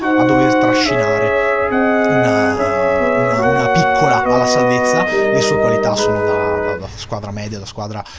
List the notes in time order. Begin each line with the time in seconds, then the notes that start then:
0.00 D#4 F#4 C5 F#5
0.84 C#4 G#4 C#5 E5
1.70 C4 D#5 F#5
2.55 C#4 C#5 E5
2.99 B3
3.37 A#3 F#4 F#5
4.22 B3 B4 D#5
5.08 G3 D#4 A#4
5.93 G#3 G#4 B4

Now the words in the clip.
a dover trascinare una, una, una, piccola alla salvezza, le sue qualità sono da, da, da squadra media, da squadra